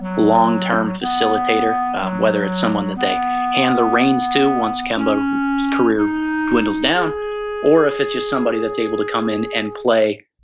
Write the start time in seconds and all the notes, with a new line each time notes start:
0.00 F#3
1.01 B3
2.00 F#3
2.96 B3
4.95 C#4
5.95 D#4
6.91 G#4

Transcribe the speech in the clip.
long term facilitator, uh, whether it's someone that they hand the reins to once Kemba's career dwindles down, or if it's just somebody that's able to come in and play